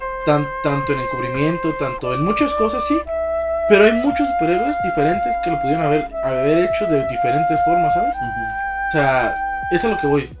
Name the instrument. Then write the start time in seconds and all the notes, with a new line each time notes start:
flute
0.00 C5
2.02 D5
3.05 E5
4.05 F5
6.10 E5
7.12 F5
8.13 G5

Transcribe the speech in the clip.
tan, tanto en encubrimiento, tanto en muchas cosas, sí. Pero hay muchos superhéroes diferentes que lo pudieron haber, haber hecho de diferentes formas, ¿sabes? O sea, eso es a lo que voy.